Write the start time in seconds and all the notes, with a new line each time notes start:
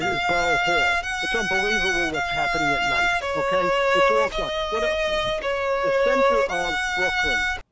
0.00 F5
1.03 F#5
2.13 F5
3.21 C#5
4.31 D#5
5.42 C#5
6.49 F#5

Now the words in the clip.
Borough Hall It's unbelievable what's happening at night. Okay, it's all gone. What a, the center of Brooklyn